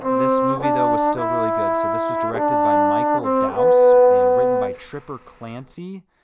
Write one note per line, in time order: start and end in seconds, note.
0.00 0.59 C4
0.61 1.17 D4
1.17 2.34 E4
2.35 3.22 D4
3.22 3.51 C4
3.55 4.72 B3